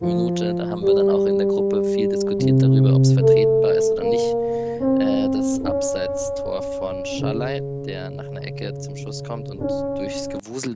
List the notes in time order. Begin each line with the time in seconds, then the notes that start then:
0.01 F3
0.81 G3
2.39 C3
3.19 A3
4.00 A#3
4.79 C4
5.63 C#4
7.18 C#3
9.60 C#4